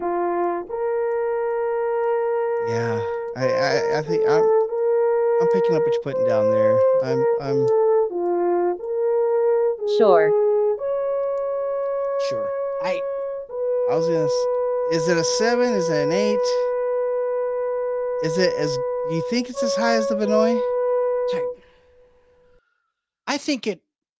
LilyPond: \new Staff \with { instrumentName = "horn" } { \time 4/4 \tempo 4 = 89 f'4 ais'2.~ | ais'4 c''8 ais'8 a'4 ais'4~ | ais'4 c''4. ais'8 a'4 | f'4 ais'4. gis'4. |
cis''1 | b'1~ | b'1~ | b'4 cis''4 b'2 | }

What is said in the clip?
Yeah, I, I I think I'm I'm picking up what you're putting down there. I'm I'm Sure. sure. I I was gonna. Is it a seven? Is it an eight? Is it as you think it's as high as the Vinoy? I, think it